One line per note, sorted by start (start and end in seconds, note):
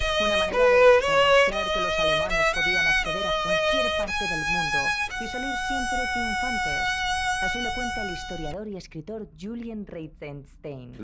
0.00 0.50 D#5
0.52 1.00 B4
1.00 1.51 C#5
1.52 2.28 D#5
2.30 2.53 E5
2.53 3.04 F#5
3.04 4.05 D#5
4.07 5.09 G#5
5.10 8.53 F#5